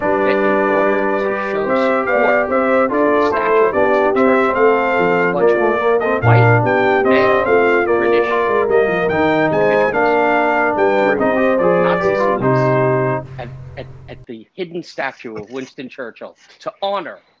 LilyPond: <<
  \new Staff \with { instrumentName = "trumpet" } { \time 4/4 \tempo 4 = 145 d''1 | e''4 f''4 e''4 d''4 | c''4 d''4 e''4 f''4~ | f''4 d''4. dis''8 f''4 |
g''4 dis''4 f''4 d''4~ | d''4 dis''4 g''4 gis''4 | f''2 g''4 dis''4 | d''2 c''2 | }
  \new Staff \with { instrumentName = "horn" } { \time 4/4 b'1 | c''4 d''4 c''4 a'4~ | a'4 g'2 a'4~ | a'4 f'4 ais'8 a'8 ais'4 |
g'2 f'2 | ais'2. c''4 | ais'2 b'4 c''4~ | c''4 b'4 g'2 | }
  \new Staff \with { instrumentName = "trombone" } { \time 4/4 d'2. g'4~ | g'2. f'4 | e'4 d'4 c'2~ | c'4 ais8 a8 ais8 c'8 d'4~ |
d'4 c'2 ais4 | f'4 ais4 dis'2 | d'2. dis'8 g'8 | gis'4 g'8 f'8 dis'2 | }
  \new Staff \with { instrumentName = "tuba" } { \time 4/4 g1 | c'4 b4 c'4 d'4 | a4 b4 c'4 a4 | f4 ais2 ais,4 |
b4 c'4 a4 ais4~ | ais8 gis8 g8 f8 dis4 gis4 | ais2 g4 c'4 | f4 g4 c2 | }
>>